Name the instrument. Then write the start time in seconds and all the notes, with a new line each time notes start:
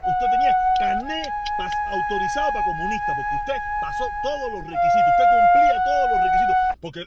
flute
0.00 F#5
0.99 G#5
4.73 F5
5.72 F#5